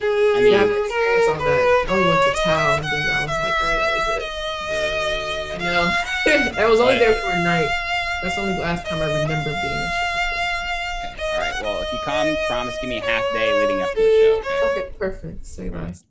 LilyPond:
\new Staff \with { instrumentName = "violin" } { \time 4/4 \tempo 4 = 129 gis'2 ais'4 b'4 | cis''4 dis''8 e''8 fis''4 e''4~ | e''4 dis''2. | f''4 fis''4 f''2~ |
f''2. dis''4 | f''1 | dis''8 f''16 fis''16 dis''2. | cis''2 a'4 cis''4 | }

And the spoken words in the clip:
I See, I haven't mean, experienced all that. I only went to Tao and then I was like, all right, that was it. boo. I know. I was only But- there for a night. That's only the only last time I remember being in Chicago. Okay. All right. Well, if you come, promise give me a half day leading up into the show. Okay. Okay, perfect. Say less.